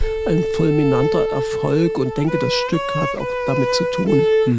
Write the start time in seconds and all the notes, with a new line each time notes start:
0.01 A4
2.27 B4
2.71 C#5
3.19 B4
4.06 A4